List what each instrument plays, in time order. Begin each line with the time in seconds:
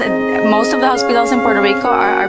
0.00 tuba C4, trombone D#4, horn G#4, trumpet D#5
0.92 tuba C#4, trombone C#4, trumpet F5
1.41 tuba C4
1.83 tuba A#3, horn F#4, trumpet F#5